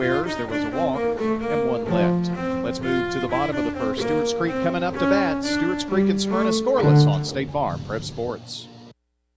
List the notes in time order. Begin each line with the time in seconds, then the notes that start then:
0.00 F4
0.25 D#4
0.50 D4
0.71 C4
0.94 A#3
1.19 A3
1.41 A#3
1.88 F3
2.35 C4
2.82 F4
3.30 E4
3.52 D4
3.74 C4
4.00 A#3
4.47 C4
4.96 C#4
5.42 D4
5.88 G3
6.30 A3
6.82 D3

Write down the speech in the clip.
errors. There was a walk, and one left. Let's move to the bottom of the first. Stewart's Creek coming up to bat. Stewart's Creek and Smyrna scoreless on State Farm Prep Sports.